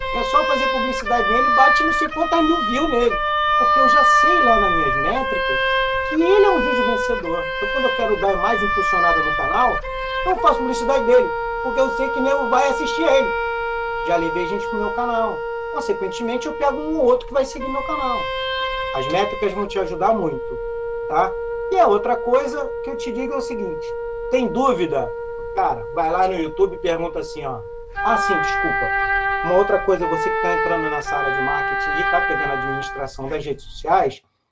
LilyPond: \new Staff \with { instrumentName = "oboe" } { \time 4/4 \tempo 4 = 58 c''4 d''4 dis''4 d''4~ | d''4 c''4 b'4 c''4 | d''4. c''8 ais'2~ | ais'1~ |
ais'4 c''2 ais'4~ | ais'1~ | ais'2. g'4~ | g'4 a'4 g'2 | }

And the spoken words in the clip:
é só fazer publicidade nele, bate nos 50 mil views nele. Porque eu já sei lá nas minhas métricas que ele é um vídeo vencedor. Então, quando eu quero dar mais impulsionada no canal, eu faço publicidade dele, porque eu sei que nego vai assistir ele. Já levei gente para o meu canal. Consequentemente, eu pego um ou outro que vai seguir meu canal. As métricas vão te ajudar muito, tá? E a outra coisa que eu te digo é o seguinte: tem dúvida? Cara, vai lá no YouTube e pergunta assim, ó. Ah, sim, desculpa. Uma outra coisa, você que está entrando nessa área de marketing e está pegando a administração das redes sociais,